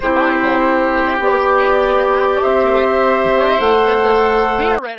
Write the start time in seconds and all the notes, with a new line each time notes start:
0.00 C4 E4 G4 C5
1.19 B3 G4 D5
2.42 C4 C5 E5
3.58 A3 A4 F#5